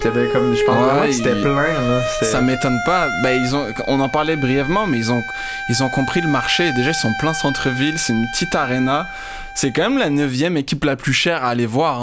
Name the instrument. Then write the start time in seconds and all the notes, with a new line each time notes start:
violin
0.00 G#4
1.18 D#5
2.34 F5
3.53 G5